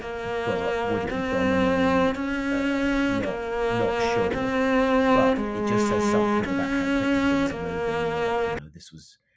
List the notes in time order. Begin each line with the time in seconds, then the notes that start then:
0.00 A#3
1.10 C4
2.15 C#4
3.23 A#3
4.33 C4
5.37 G#3
6.44 C#4
7.50 A#3